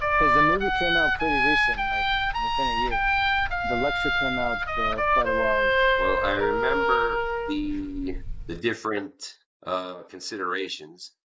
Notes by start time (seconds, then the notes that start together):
0.00 D5
0.60 F#5
1.19 G#5
1.77 G5
2.33 A#5
2.91 G5
3.50 F5
4.66 D#5
4.96 D5
5.24 C5
6.40 A#4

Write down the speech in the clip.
Because the movie came out pretty recent, like you know, within a year. The lecture came out uh, quite a while ago. Well, I remember the the different uh, considerations.